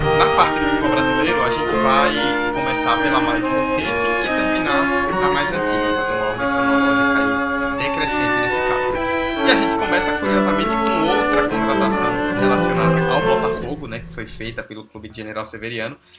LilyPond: <<
  \new Staff \with { instrumentName = "oboe" } { \time 4/4 \tempo 4 = 141 dis''4 ais'4 c''4 d''8 dis''8~ | dis''4 f''4 g''2 | gis''1 | ais''4 fis''2 f''4~ |
f''2~ f''16 a''4.~ a''16~ | a''4 g''2 fis''4 | e''2 d''4 c''4 | d''8 c''8 b'4 c''2 | }
  \new Staff \with { instrumentName = "saxophone" } { \time 4/4 g'2 a'4 ais'4 | c''4 ais'2. | c''4 cis''4 dis''4 cis''4~ | cis''4 c''2 cis''4~ |
cis''2. d''4 | b'2 a'2 | b'4 a'4. gis'8 a'4~ | a'4 g'2 a'4 | }
  \new Staff \with { instrumentName = "cello" } { \time 4/4 ais4 dis'2 f'4~ | f'2 dis'2~ | dis'4 f'4 dis'4 f'4 | fis'8 f'8 dis'4 gis'2~ |
gis'2. fis'4~ | fis'4 e'2 d'4~ | d'4 cis'4 d'4 e'4 | d'2 c'8 b8 a4 | }
  \new Staff \with { instrumentName = "double bass" } { \time 4/4 dis4 dis'8 d'8 c'4 ais4 | a4 d'4 dis'4 d'4 | c'4 ais4 c'4 cis'4 | fis4 gis2 cis'4~ |
cis'2. d'4 | dis'4 e'4 cis'4 d'4 | g4 a4 b4 a8 g8 | fis4 g8 f8 e4 fis4 | }
>>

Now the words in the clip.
Na parte do futebol brasileiro, a gente vai começar pela mais recente e terminar na mais antiga, fazer uma ordem cronológica aí decrescente nesse caso. E a gente começa curiosamente com outra contratação relacionada ao Botafogo, né, que foi feita pelo clube de General Severiano.